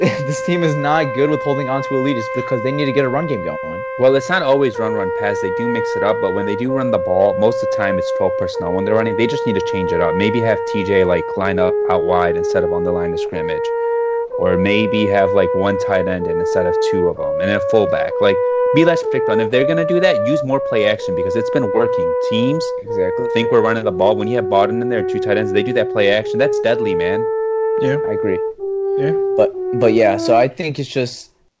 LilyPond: \new Staff \with { instrumentName = "horn" } { \time 4/4 \tempo 4 = 63 c''1~ | c''4 ais'2 c''4~ | c''4 ais'2. | gis'2 ais'4 b'4~ |
b'4 a'4 cis''4 b'4 | a'8 d''4 cis''8 b'2 | ais'4 fis'2~ fis'8 gis'8 | a'2 g'4 fis'8 e'8 | }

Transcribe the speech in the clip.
this team is not good with holding on to a lead is because they need to get a run game going. Well, it's not always run, run, pass. They do mix it up, but when they do run the ball, most of the time it's 12 personnel. When they're running, they just need to change it up. Maybe have TJ like line up out wide instead of on the line of scrimmage or maybe have like one tight end in instead of two of them and a fullback. Like be less predictable. And if they're going to do that, use more play action because it's been working. Teams exactly think we're running the ball when you have Bawden in there, two tight ends. They do that play action. That's deadly, man. Yeah, I agree. Yeah, but but yeah, so I think it's just